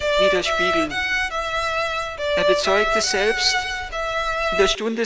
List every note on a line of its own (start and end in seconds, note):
0.00 0.42 D5
0.44 0.88 E5
0.90 1.30 F#5
1.30 2.17 E5
2.18 2.61 D5
2.64 3.03 E5
3.03 3.90 F#5
3.92 4.75 E5